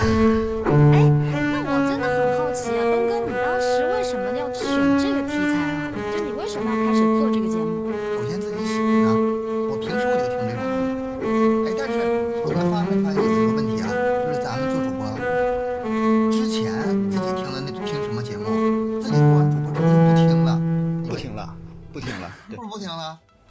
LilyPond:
\new Staff \with { instrumentName = "double bass" } { \time 4/4 \tempo 4 = 91 a4 d4 d'8 cis'8 b4 | ais4 b2 cis'4 | d'4 gis4 a2 | gis4 a2 b4 |
c'4 a4 ais4 f8 g8 | a4 b4 c'4 b4 | a4. g8 fis4 gis4 | a4 d4 e2 | }